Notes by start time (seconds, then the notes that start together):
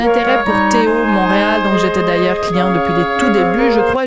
0.00 A#3 A#4 C#5 F5
0.24 G#3
0.44 G3 D#4 A#5
0.84 G#3 C5 G#5
1.68 G#4 D#5
2.51 C#3 C#5 F5
3.15 C#4
3.34 C4
3.57 A#3
3.77 C5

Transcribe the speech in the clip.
intérêt pour Théo Montréal, dont j'étais d'ailleurs client depuis les tout débuts. Je crois,